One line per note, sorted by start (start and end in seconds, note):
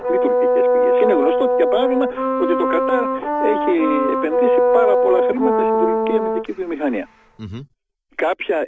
0.00 2.14 B3
2.14 3.21 C4
3.22 3.76 D4
3.76 4.28 C4
4.28 5.35 B3
5.38 6.45 A3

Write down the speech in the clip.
μη τουρκικές πηγές. Είναι γνωστό ότι για παράδειγμα ότι το Κατάρ έχει επενδύσει πάρα πολλά χρήματα στην τουρκική αμυντική Κάποια